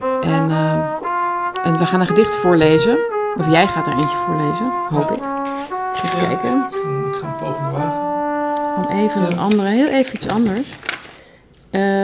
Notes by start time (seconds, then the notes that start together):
0.00 C4
0.27 C#4
0.50 D#4
1.03 F4
1.54 F#4
2.07 G#4
2.59 A#4
3.10 G#4
3.39 F#4
3.63 F4
4.94 D#4
5.18 C#4
5.70 F#4
6.72 G4
7.23 E4
7.77 D4